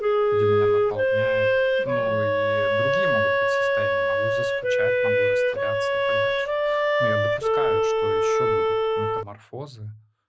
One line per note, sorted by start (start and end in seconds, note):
0.00 0.92 G#4
0.94 1.86 C5
1.86 4.62 C#5
4.62 5.55 B4
5.55 6.47 C#5
6.47 7.39 D5
7.41 9.23 A4